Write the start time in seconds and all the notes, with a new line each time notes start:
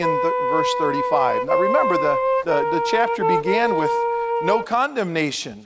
0.00 B4
1.46 C5
2.47 A#4
3.18 A4
3.43 A#4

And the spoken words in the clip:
in th- verse 35. Now remember, the, the, the chapter began with no condemnation.